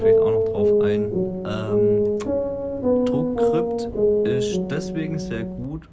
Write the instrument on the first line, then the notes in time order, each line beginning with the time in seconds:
tuba
0.00 A3
0.54 G#3
1.13 F#3
1.67 G#3
2.25 C#4
2.82 B3
3.35 A#3
3.95 G#3
4.51 F#3